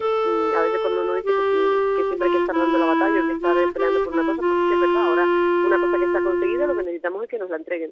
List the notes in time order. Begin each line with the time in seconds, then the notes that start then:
0.00 A4
1.24 G4
2.17 F4
2.50 E4
3.40 F4
3.76 G4
4.08 E4
4.39 F4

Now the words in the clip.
a veces cuando uno dice mm, que, siempre hay que estar dando la batalla o que estar peleando por una cosa, pues es que es verdad. Ahora, una cosa que está conseguida, lo que necesitamos es que nos la entreguen.